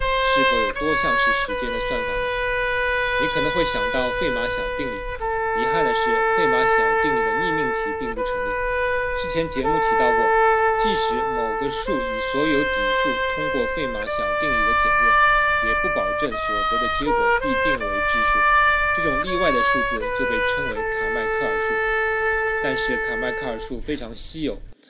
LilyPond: \new Staff \with { instrumentName = "oboe" } { \time 4/4 \tempo 4 = 81 c''4 cis''4 b'2~ | b'2. a'4~ | a'2. b'4~ | b'4 a'2. |
c''2. d''4~ | d''2 dis''4 ais'8 c''8 | d''2 cis''4 b'4 | a'1 | }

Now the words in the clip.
是否有多项式时间的算法呢？你可能会想到费马小定理。遗憾的是，费马小定理的逆命题并不成立。之前节目提到过，即使某个数以所有底数通过费马小定理的检验，也不保证所得的结果必定为质数。这种例外的数字就被称为卡迈克尔数，但是卡迈克尔数非常稀有，